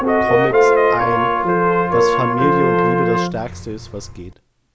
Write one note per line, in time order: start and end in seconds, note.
0.00 0.23 C4
0.00 0.51 F#4
0.00 0.26 A4
0.07 0.53 D#5
0.28 0.50 A#3
0.28 0.50 A#4
0.50 0.97 A3
0.50 3.33 F4
0.50 0.97 C5
0.50 0.76 F5
0.76 0.98 D#5
0.97 1.43 A#3
0.97 1.43 A#4
0.97 1.45 C#5
1.43 1.90 F3
1.43 1.91 A4
1.43 1.90 C5
1.90 2.39 A#3
1.90 2.38 A#4
1.90 2.37 C#5
2.38 3.33 F3
2.38 3.31 A4
2.38 3.32 C5